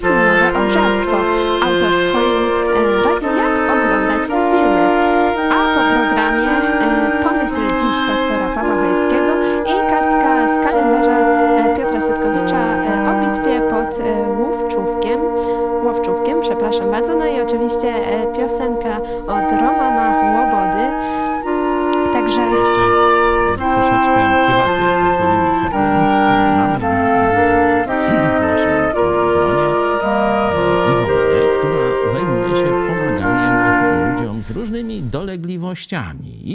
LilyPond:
<<
  \new Staff \with { instrumentName = "flute" } { \time 4/4 \tempo 4 = 56 c''2 d''4 dis''4 | f''4 g''2 gis''4~ | gis''4 g''4 f''4 g''4~ | g''4 f''2.~ |
f''2 g''4. gis''8 | ais''2 g''4 a''4 | g''4 f''4 dis''4 d''4 | dis''8 d''8 c''2 ais'4 | }
  \new Staff \with { instrumentName = "oboe" } { \time 4/4 a'8 ais'8 c''4. ais'8 a'4 | ais'2. c''4 | ais'1~ | ais'1~ |
ais'1~ | ais'4 d''4 c''2 | ais'4 a'4 g'8 a'8 ais'4~ | ais'2~ ais'8 a'8 f'4 | }
  \new Staff \with { instrumentName = "clarinet" } { \time 4/4 f'2. dis'4 | f'4 dis'2. | f'4 dis'4 d'4 dis'4~ | dis'4 d'2.~ |
d'2 dis'2 | f'2 e'4 f'8 e'8 | d'4 c'8 d'8 dis'4 f'4 | ais8 f'8 g'4 f'8. dis'16 d'4 | }
  \new Staff \with { instrumentName = "bassoon" } { \time 4/4 f8 g8 a8 f8 ais4 c'4 | d'4 dis'4 d'4 c'4 | d'4 dis'4 ais4 dis8 f8 | g8 dis8 ais2.~ |
ais2 dis'2 | d'4 ais4 c'4 f4 | g4 a8 ais8 c'4 ais8 gis8 | g8 f8 dis4 f4 ais,4 | }
>>